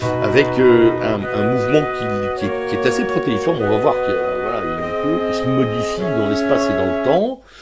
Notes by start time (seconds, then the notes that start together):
0.00 B2 D#4 F#4 B4
1.19 B3 F#4 B4 D#5
2.37 A#3 C#5
3.58 B3 B4 D#5
4.79 C4 G#4 D#5
5.98 C#4 C#5 E5